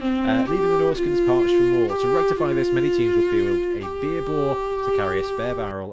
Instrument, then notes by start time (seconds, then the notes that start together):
viola
0.00 C4
0.46 G4
0.97 F4
1.89 G4
2.37 F4
3.82 G4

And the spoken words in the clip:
uh, leaving the Norskans parched for more. To rectify this, many teams will field a beer boar to carry a spare barrel